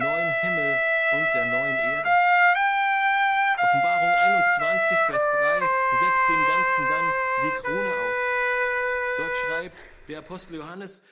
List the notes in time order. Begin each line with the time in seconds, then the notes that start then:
0.00 E5
2.04 F5
2.55 G5
3.57 F5
4.59 E5
5.12 D5
5.60 C5
7.63 B4